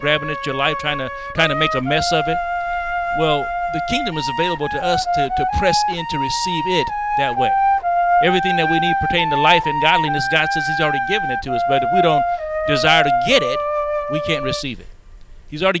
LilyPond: \new Staff \with { instrumentName = "flute" } { \time 4/4 \tempo 4 = 131 cis''2. dis''4 | f''1~ | f''4 ais''4 gis''8 fis''8 f''8 fis''8 | gis''4 ais''2 gis''4 |
g''4 f''4 g''2 | a''4 ais''4 g''2~ | g''4 f''2 dis''4 | f''4 d''2. | }